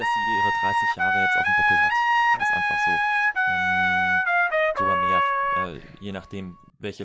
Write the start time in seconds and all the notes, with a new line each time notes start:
0.00 A#5
0.98 F#5
1.44 G#5
1.90 A#5
2.39 G#5
3.34 F#5
4.26 F5
4.50 D#5
4.76 C#5